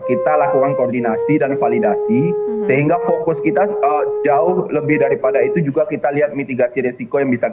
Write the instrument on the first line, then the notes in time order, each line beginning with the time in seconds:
horn
0.00 C5
0.96 A#4
1.42 G#4
2.83 A#4
3.28 G#4
4.74 A#4
5.21 G#4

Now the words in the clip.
Kita lakukan koordinasi dan validasi mm-hmm. sehingga fokus kita uh, jauh lebih daripada itu juga kita lihat mitigasi risiko yang bisa